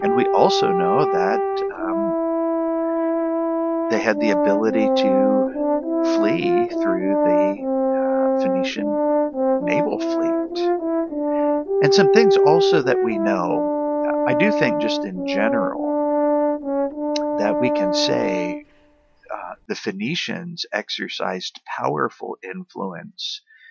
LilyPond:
\new Staff \with { instrumentName = "horn" } { \time 4/4 \tempo 4 = 103 g'2. e'4~ | e'2. d'4 | c'4. d'8 e'4 f'8 e'8 | d'4 c'2 d'4 |
c'8 d'8 e'4 f'8 e'8 d'4 | g'2 fis'8 e'8 d'4~ | d'2 cis'4 d'4~ | d'8 cis'8 d'2. | }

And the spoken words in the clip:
And we also know that um, they had the ability to flee through the uh, Phoenician naval fleet. And some things also that we know, I do think just in general, that we can say uh, the Phoenicians exercised powerful influence